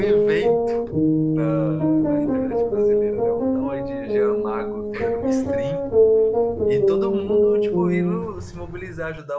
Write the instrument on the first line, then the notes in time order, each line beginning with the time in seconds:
tuba
0.00 G#3
0.42 A#3
0.92 D#3
1.79 D#4
2.04 D4
2.27 C4
2.50 A#3
2.70 G#3
3.17 A#3
3.39 C4
3.62 C#4
4.07 G#3
5.00 A#3
5.21 C4
5.45 C#4
5.91 A3
6.33 A#3
6.58 G#3
6.79 G3
7.27 G#3
7.72 F3